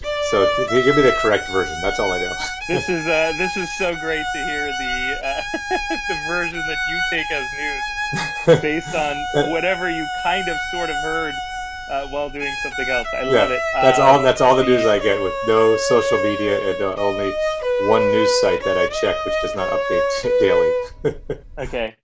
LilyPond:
\new Staff \with { instrumentName = "violin" } { \time 4/4 \tempo 4 = 92 d''4 e''4 fis''2 | gis''2 fis''2 | gis''2 fis''4 gis''4~ | gis''4 fis''2.~ |
fis''2. gis''8 fis''8 | e''2 dis''4 cis''4~ | cis''2 dis''4 b'4~ | b'8 cis''8 dis''4 cis''4 b'4 | }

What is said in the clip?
So give me the correct version. That's all I know. This is uh this is so great to hear the uh, the version that you take as news based on whatever you kind of sort of heard uh, while doing something else. I yeah, love it. That's um, all. That's all the news I get with no social media and uh, only one news site that I check, which does not update daily. okay.